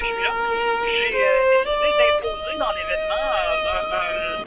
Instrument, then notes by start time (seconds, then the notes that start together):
violin
0.00 A#4
1.12 C5
1.65 D5
2.23 D#5